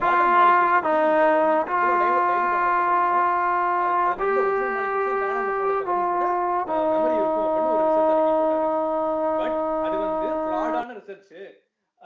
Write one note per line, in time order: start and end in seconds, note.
0.00 0.83 F4
0.83 1.66 D#4
1.67 4.17 F4
4.19 5.85 G4
5.85 6.66 F4
6.66 10.83 D#4